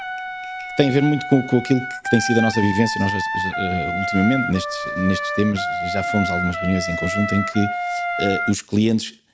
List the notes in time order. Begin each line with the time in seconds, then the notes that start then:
0.00 F#5
2.03 G5
2.53 A5
3.52 F5
4.53 D5
5.55 F5
6.52 E5
7.53 F5